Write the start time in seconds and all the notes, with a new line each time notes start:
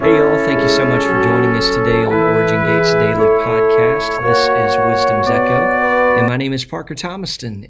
0.00 A3 C#4 E4 A4
0.55 G#3
1.05 F#3 F#4
1.55 A4
2.09 E3 E4 B4
2.61 G#4
3.16 A3 A4 C#5
4.21 A#3 F#4 C#5
5.25 B3 D5
5.80 B4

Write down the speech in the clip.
Hey, y'all. Thank you so much for joining us today on Origin Gates Daily Podcast. This is Wisdom's Echo, and my name is Parker Thomaston.